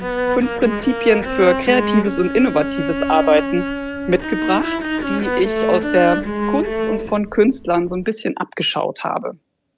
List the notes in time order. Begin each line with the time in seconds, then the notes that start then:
0.00 B3
0.41 A#3
0.63 G#3
0.82 A#3
1.24 C4
1.65 G#3
2.05 C#4
4.21 D#4
4.62 E4
4.81 D#4
5.01 C#4
5.23 B3
5.43 A3
5.82 D4
6.25 G#3
6.64 A3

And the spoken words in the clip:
fünf Prinzipien für kreatives und innovatives Arbeiten mitgebracht, die ich aus der Kunst und von Künstlern so ein bisschen abgeschaut habe.